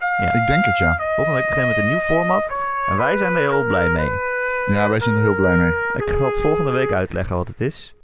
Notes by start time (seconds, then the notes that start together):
0.00 F5
0.99 D#5
2.49 C#5
2.98 B4
3.51 A#4
3.97 B4
5.00 A#4
6.00 G#4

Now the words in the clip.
Ja. Ik denk het, ja. Volgende week beginnen we met een nieuw format. En wij zijn er heel blij mee. Ja, wij zijn er heel blij mee. Ik zal het volgende week uitleggen wat het is.